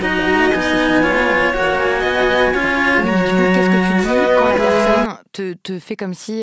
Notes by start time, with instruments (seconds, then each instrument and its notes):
0.00 cello D#4 F#4, violin D#5, clarinet A#5
0.51 cello B3 D#4, clarinet G#5
1.01 cello F4, violin C#5
1.53 cello A#3 F#4, clarinet F#5
1.78 clarinet G#5
1.99 cello B3, violin D#5
2.53 cello C#4 F4, violin C#5
3.01 cello F#3 F#4, clarinet A#5
4.03 cello B3, violin B4, clarinet D#5
4.53 cello G#3 G#4, clarinet E5